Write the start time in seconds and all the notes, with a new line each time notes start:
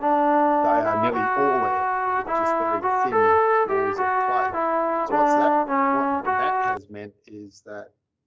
0.00 D4
0.84 E4
1.12 F#4
2.27 E4
2.82 F#4
3.11 A4
3.68 G4
3.97 F#4
4.53 E4
5.10 D4
5.67 C#4
6.25 F#4